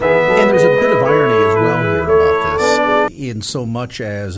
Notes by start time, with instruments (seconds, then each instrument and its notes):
0.00 tuba E3, trombone B3, horn G#4, trumpet E5
0.27 tuba F#3, horn A4
0.49 tuba G#3, horn B4, trumpet D#5
0.77 trombone E4
1.04 tuba A3, trumpet C#5
1.27 horn A4
1.55 tuba E3, trumpet B4
1.80 horn G#4
2.05 tuba A3, horn A4, trumpet C#5
2.57 tuba B3, trombone D4, trumpet D5
2.85 horn G#4